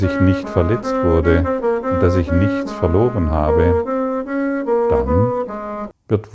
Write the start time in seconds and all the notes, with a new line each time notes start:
0.01 C#4
0.43 G#3
0.82 C4
1.22 C#4
1.43 C4
1.61 A#3
1.81 C4
2.26 C#4
2.65 G#3
3.45 A#3
3.84 C4
4.24 C#4
4.65 A#3
5.04 B3
5.47 G#3